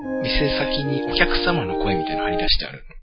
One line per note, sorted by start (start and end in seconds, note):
0.00 0.83 C4
0.00 0.83 D#4
0.00 0.82 C5
0.00 1.64 G#5
0.82 1.65 D4
0.82 1.64 F4
0.82 2.05 A#4
1.64 2.48 D#4
1.64 2.05 G4
1.64 2.48 G5
2.07 2.48 G#4
2.07 2.48 D#5